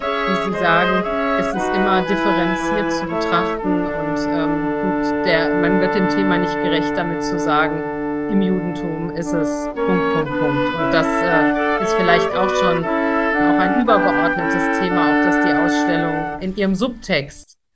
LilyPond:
<<
  \new Staff \with { instrumentName = "flute" } { \time 4/4 \tempo 4 = 117 e''4 dis''4 e''4 fis''4 | gis''2 e''4 fis''4~ | fis''1~ | fis''1~ |
fis''1~ | fis''4 e''4 fis''4 e''4 | d''4 e''4 fis''4 g''4~ | g''4 fis''2. | }
  \new Staff \with { instrumentName = "oboe" } { \time 4/4 cis''4 c''4 cis''4 b'4~ | b'2 cis''4 a'4~ | a'1~ | a'1~ |
a'2. cis''4 | b'4. a'4 d''8 cis''4 | b'4 a'2 g'4 | a'1 | }
  \new Staff \with { instrumentName = "clarinet" } { \time 4/4 gis'2. fis'4 | e'2. d'4~ | d'1~ | d'1~ |
d'2. cis'4 | d'4 e'4 d'8 a'4 g'8 | fis'4 e'4 d'8 cis'8 d'4 | e'4 d'2. | }
  \new Staff \with { instrumentName = "bassoon" } { \time 4/4 cis'4 gis4 cis'4 dis'4 | e'4 e4 a4 d'4~ | d'4 d2.~ | d1~ |
d2 d'4 ais4 | b4 cis'4 d'4 a4 | b4 cis'4 d'4 b4 | cis'4 d'2. | }
>>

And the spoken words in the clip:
wie Sie sagen, ist es immer differenziert zu betrachten und ähm, tut der, man wird dem Thema nicht gerecht damit zu sagen, im Judentum ist es Punkt, Punkt, Punkt. Und das äh, ist vielleicht auch schon auch ein übergeordnetes Thema, auf das die Ausstellung in ihrem Subtext